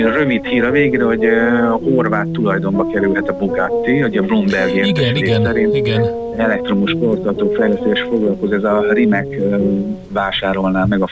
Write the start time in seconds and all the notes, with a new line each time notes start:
0.00 C#4
0.45 B3
0.68 A3
0.90 G#3
1.17 A3
1.38 B3
1.80 E3
2.73 E4
2.97 D#4
3.20 C#4
3.47 B3
3.67 A#3
4.11 F#3
4.57 B3
5.27 A#3
5.50 G#3
5.94 A#3
6.39 B3
6.84 E3
7.09 F#3
7.35 G#3
7.57 A#3
7.78 B3
8.23 F#3
8.70 G#3
9.11 C#3
9.59 F#3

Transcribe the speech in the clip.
rövid hír a végre, hogy horvát tulajdonba kerülhet a Bugatti, hogy a Bloomberg igen, igen, szerint igen. elektromos sportartó fejlesztés foglalkoz, ez a Rimek vásárolná meg a